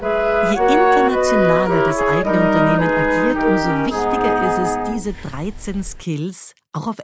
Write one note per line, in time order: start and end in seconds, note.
0.00 0.56 G#3
0.00 0.56 G#4
0.00 0.55 B4
0.00 0.53 E5
0.53 1.12 A#3
0.53 1.65 F#4
0.53 1.10 C#5
0.53 1.09 F#5
1.10 1.66 B3
1.10 1.64 B4
1.10 1.66 D#5
1.64 2.22 E4
1.64 1.93 G4
1.64 1.92 A#4
1.64 2.23 C#5
1.94 2.22 G#4
1.94 2.24 G#4
2.23 2.79 G3
2.23 3.62 D#4
2.23 2.79 A#4
2.23 2.78 D#5
2.78 3.35 G#3
2.78 3.34 G#4
2.78 3.33 B4
3.34 3.90 D#3
3.34 3.88 G4
3.34 3.90 A#4
3.62 3.90 C#4
3.88 5.01 G#2
3.88 5.03 B3
3.88 4.99 D#4
3.88 5.02 G#4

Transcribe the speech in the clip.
Je internationaler das eigene Unternehmen agiert, umso wichtiger ist es, diese 13 Skills auch auf